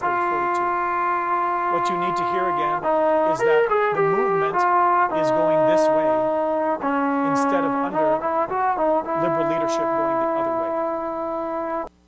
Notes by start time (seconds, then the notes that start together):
0.01 F4
2.82 D#4
3.39 A#4
3.69 G#4
3.95 G4
4.53 F4
5.10 D#4
6.82 C#4
7.92 D#4
8.20 E4
8.49 F#4
8.77 D#4
9.04 E4